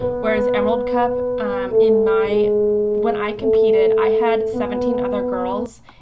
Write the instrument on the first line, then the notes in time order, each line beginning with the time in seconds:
tuba
0.00 B3
1.70 A3
2.26 G#3
3.40 A3
4.53 B3